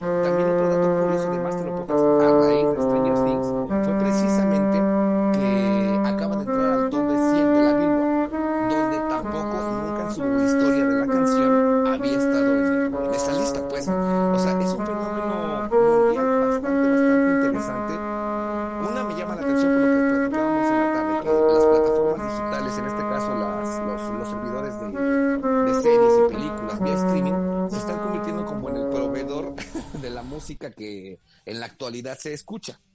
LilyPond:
\new Staff \with { instrumentName = "bassoon" } { \time 4/4 \tempo 4 = 65 f2 d4 c4 | g2. c'8 d'8~ | d'4 dis'4 gis4 cis'4 | c'4 cis'4 cis4 fis4 |
gis4 ais8 c'8 cis'4 gis4~ | gis4 cis'4 dis'4 dis4 | gis2. cis'8 c'8 | ais8 gis8 fis4 gis4 cis4 | }